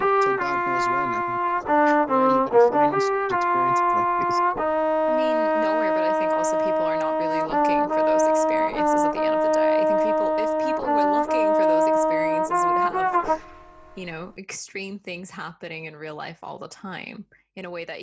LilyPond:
\new Staff \with { instrumentName = "trombone" } { \time 4/4 \tempo 4 = 144 g'4 f'2. | d'4 c'4 ais8 d'8 g'4 | f'2. dis'4~ | dis'1~ |
dis'2 d'4 dis'4~ | dis'4 d'4 dis'2~ | dis'2 d'4 dis'4~ | dis'2 f'4 fis'8 f'16 dis'16 | }